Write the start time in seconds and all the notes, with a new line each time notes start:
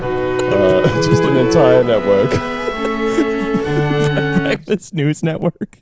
0.00 B2 D#4 F#4 B4
0.92 E3 E4 G#4
1.36 F#3 A4
1.81 G#3 B3 B4 E5
2.72 A3 C#4 A4
3.63 D3 D4 F#5
4.09 C#4